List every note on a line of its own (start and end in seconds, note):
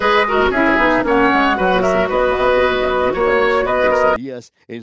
0.00 0.50 G#3
0.00 0.24 G#4
0.00 0.26 B4
0.00 0.49 D#5
0.27 0.53 F#4
0.27 0.50 A#4
0.50 0.76 C#4
0.50 0.77 E4
0.50 1.02 G#4
0.50 1.05 E5
0.77 1.03 B3
0.77 1.03 D#4
1.03 1.30 A#3
1.03 1.55 C#4
1.03 1.57 C#5
1.03 1.81 F#5
1.33 1.58 G#3
1.55 2.09 F#3
1.55 4.16 F#4
1.55 1.82 B4
1.81 2.08 A#4
1.81 2.07 E5
2.08 3.13 B3
2.08 3.13 B4
2.08 3.13 D#5
3.13 3.64 A#3
3.13 3.65 C#5
3.13 3.66 C#5
3.64 4.16 B3
3.64 3.90 B4
3.64 4.16 D#5
3.90 4.16 A#4